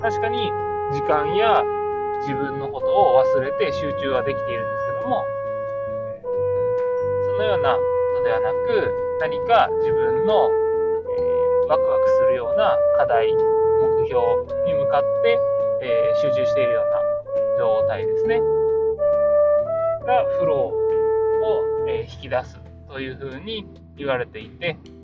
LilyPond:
\new Staff \with { instrumentName = "horn" } { \time 4/4 \tempo 4 = 87 gis'1 | c''4 cis''2.~ | cis''4 b'2.~ | b'2 a'2 |
b'4 c''4 d''4 a'4~ | a'8 b'8 cis''2 d''4~ | d''4 cis''4 a'4. d''8~ | d''8 e''8 cis''4 a'2 | }